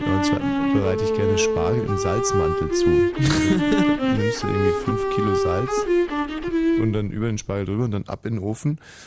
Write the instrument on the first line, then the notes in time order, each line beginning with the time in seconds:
viola
0.00 D4
0.39 C#4
0.81 A3
1.86 G4
2.70 F4
3.16 D#4
3.58 D4
3.98 C4
4.17 A#4
4.41 G#4
4.85 G4
5.67 G#4
5.86 F4
6.09 D4
6.28 D#4
6.43 F4
6.51 E4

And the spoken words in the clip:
Ja, und zwar bereite ich gerne Spargel im Salzmantel zu. Also, nimmst du irgendwie fünf Kilo Salz und dann über den Spargel drüber und dann ab in den Ofen.